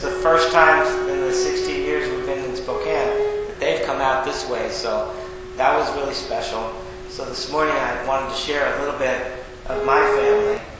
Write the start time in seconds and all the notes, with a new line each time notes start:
0.02 F#4
2.66 G#4
3.51 F#4
9.70 G#4